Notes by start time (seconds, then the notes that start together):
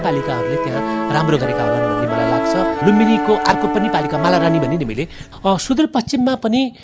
0.00 G#3 E4 B4
0.69 A3 A4 C#5
1.36 B3 D4 G#4 D5
2.06 C#4 E4 A4 E5
2.73 D4 F#5
4.10 C#4 E4 E5